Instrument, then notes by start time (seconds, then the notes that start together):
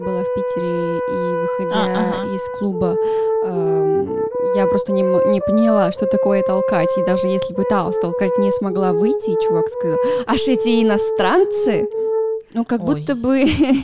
horn
0.00 B4
2.71 A4
3.52 G4
4.06 A4
4.31 B4
4.87 C5
5.40 D5
5.95 C5
7.55 B4
7.83 A4
8.08 B4
8.66 G#4
9.20 A4
9.71 B4
10.27 A4
11.36 G#4
11.90 A4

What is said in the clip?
была в Питере и выходя А, ага. из клуба, я просто не, не поняла, что такое толкать, и даже если пыталась толкать, не смогла выйти, и чувак сказал, аж эти иностранцы, ну, как Ой. будто бы